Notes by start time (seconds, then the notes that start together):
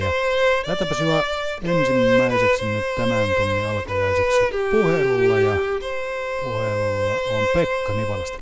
0.00 C5
0.63 D5
1.66 C5
2.29 B4
2.57 C5
3.87 B4
4.51 G4
5.80 C5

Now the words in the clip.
Ja lähtäpäs Juha ensimmäiseksi nyt tämän tunnin alkajaisiksi puhelulla ja puhelulla on Pekka Nivalasta.